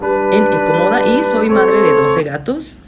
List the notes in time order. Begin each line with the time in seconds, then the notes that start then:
0.00 G3 D4 B4
1.46 A3 C4 A4 C#5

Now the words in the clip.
en Ecomoda. Y soy madre de 12 gatos.